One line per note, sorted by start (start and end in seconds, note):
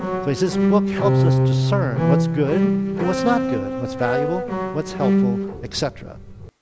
0.00 0.50 F#3
0.50 0.99 G3
0.99 1.96 C3
1.96 2.46 E3
2.49 2.99 G3
3.02 3.99 C4
3.99 4.48 B3
4.48 4.98 F#3
4.99 5.49 G3